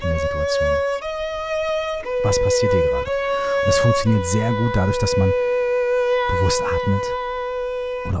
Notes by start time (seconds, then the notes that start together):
0.00 C#5
1.01 D#5
2.04 B4
3.05 C#5
4.05 B4